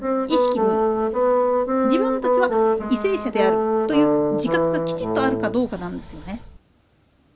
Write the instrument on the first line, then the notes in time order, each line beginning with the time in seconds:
bassoon
0.00 C4
0.29 B3
0.55 A3
1.12 B3
1.66 C4
2.21 B3
2.48 A3
2.79 G#3
3.33 A3
3.89 D3
4.44 E3
4.99 A2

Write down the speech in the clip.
意識に自分たちは為政者であるという自覚がきちっとあるかどうかなんですよね。